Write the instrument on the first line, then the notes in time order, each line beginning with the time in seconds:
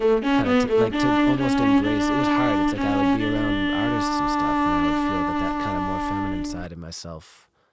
viola
0.00 A3
0.22 C#4
0.44 B3
0.68 A3
0.91 D4
1.39 C#4
1.83 D4
2.76 C#4
3.19 D4